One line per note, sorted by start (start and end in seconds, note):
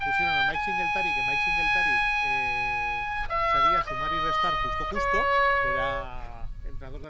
0.00 0.53 G5
0.53 3.28 G#5
3.29 3.84 E5
3.86 4.94 D#5
4.94 6.04 C#5